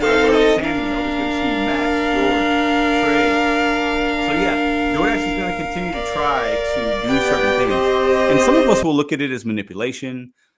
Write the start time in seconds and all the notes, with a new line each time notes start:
0.00 C4 D#4 A4 F5
0.32 D#5
0.60 A#3 D4 A#4 F5
5.93 A#4 D5
7.07 B3 G4 G5
7.68 C4 C5 D#5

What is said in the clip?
What up? What up, Tammy? Always good to see you. Max, George, Trey. So yeah, DoorDash is going to continue to try to do certain things, and some of us will look at it as manipulation